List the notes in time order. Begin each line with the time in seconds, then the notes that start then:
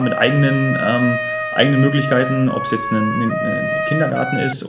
0.00 D#5
2.47 C#5
3.28 D#5
4.15 F#5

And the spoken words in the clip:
mit eigenen ähm, eigenen Möglichkeiten, ob es jetzt ein, ein Kindergarten ist